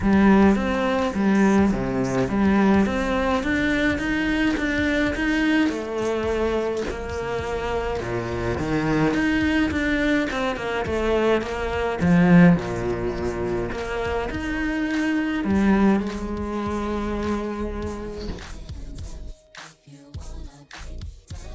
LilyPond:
\new Staff \with { instrumentName = "cello" } { \time 4/4 \tempo 4 = 105 g4 c'4 g4 c4 | g4 c'4 d'4 dis'4 | d'4 dis'4 a2 | ais2 ais,4 dis4 |
dis'4 d'4 c'8 ais8 a4 | ais4 f4 ais,2 | ais4 dis'2 g4 | gis1 | }